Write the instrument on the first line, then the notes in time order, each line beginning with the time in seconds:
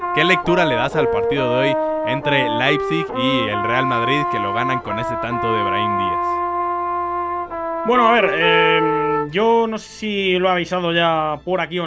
trombone
0.00 F4
0.46 D#4
0.91 A#3
1.35 D#4
2.22 D4
2.65 G4
3.11 C4
3.51 F4
4.87 E4
5.30 F4
7.49 E4
7.95 F4
8.17 G4
8.40 A4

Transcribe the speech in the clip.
¿Qué lectura le das al partido de hoy entre Leipzig y el Real Madrid que lo ganan con ese tanto de Brahim Díaz? Bueno, a ver, eh, yo no sé si lo he avisado ya por aquí o